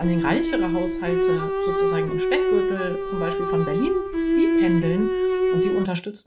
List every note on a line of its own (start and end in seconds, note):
0.02 1.04 E4
1.04 1.38 F#4
1.38 2.07 G4
2.07 2.76 F#4
2.76 4.13 G4
4.13 4.82 E4
4.82 5.85 F#4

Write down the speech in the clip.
allen Dingen reichere Haushalte sozusagen im Speckgürtel, zum Beispiel von Berlin, die pendeln und die unterstützt